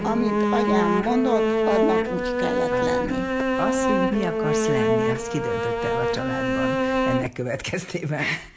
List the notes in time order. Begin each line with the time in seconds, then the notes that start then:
0.00 G#3
1.04 A3
2.05 B3
3.09 C4
4.13 A3
5.15 A#3
6.17 C4